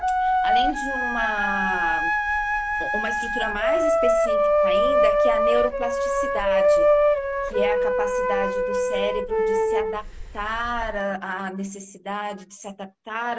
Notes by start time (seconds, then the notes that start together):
0.00 F#5
0.72 G#5
3.58 E5
4.26 D5
5.70 C#5
6.43 D5
7.15 C#5
7.52 B4
9.28 A4